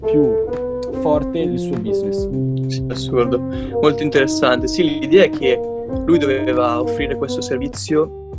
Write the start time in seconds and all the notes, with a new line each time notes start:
0.02 A3
0.46 B3
0.93 C4
1.38 F3
1.86 G3
2.30 C3
3.22 C4
3.71 A#3
4.13 D#4
5.41 A#3
5.88 C4
6.12 D4
6.37 D#4
6.82 A#3
7.27 B3